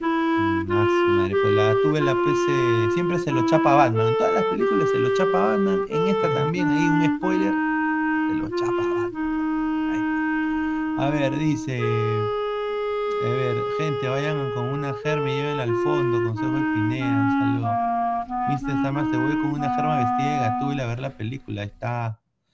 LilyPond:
\new Staff \with { instrumentName = "clarinet" } { \time 4/4 \tempo 4 = 92 e'4 f'4 g'4 f'4~ | f'4 e'4 a'4 g'4~ | g'4 a'4 d'4 dis'4~ | dis'4 f'4 dis'2~ |
dis'2 gis'2~ | gis'2. a'4 | f'4 dis'4 cis'4 ais4 | b8 cis'8 dis'4 b2 | }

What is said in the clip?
Mm, su madre. Pero la Gatúbela, pues, eh, siempre se lo chapa a Batman. En todas las películas se lo chapa a Batman. En esta también, ahí un spoiler. Se lo chapa a Batman también. Ahí está. A ver, dice. A ver, gente, vayan con una germa y llévenla al fondo. Consejo de Pineda, un saludo. Mr. Stamars, te voy con una germa vestida de gatúbela a ver la película. Ahí está.